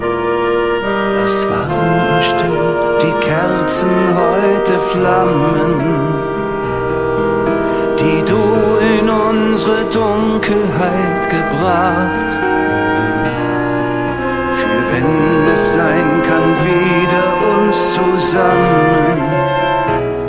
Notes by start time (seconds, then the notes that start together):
0.00 A#3 F4 A#4 D5
0.81 G3 G4 D#5
1.66 A3 F4 C5 F5
2.47 A#3 A#4 D5
3.31 C4 D#4 D#5
3.74 F4 A4
4.14 A#3 G4 A#4
4.99 F4 D5
5.82 D#3 G4 D#5
10.84 G4
11.65 D#4 A#4 G5
12.50 D#4
13.32 D4 F4 G#5
14.15 C4 C5
14.99 A#3 C#5 G5
15.81 C4 E4 C5
16.66 F3 F4 A5
18.31 A#3 D5 F5
19.16 F4 C5 A5
19.58 E4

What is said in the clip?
Lass warm und still die Kerzen heute flammen die du in unsere Dunkelheit gebracht. Für wenn es sein kann, wieder uns zusammen.